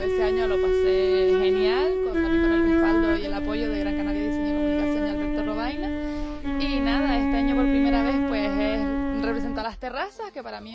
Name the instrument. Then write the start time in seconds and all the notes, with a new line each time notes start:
viola
0.00 F#4
2.12 E4
3.21 D4
6.42 C#4